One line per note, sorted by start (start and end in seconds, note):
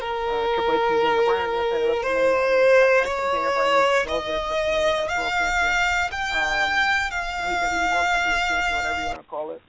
0.00 2.02 A#4
2.02 3.04 C5
3.04 4.06 C#5
4.08 5.08 D#5
5.08 6.10 F5
6.11 7.10 G5
7.10 9.14 F5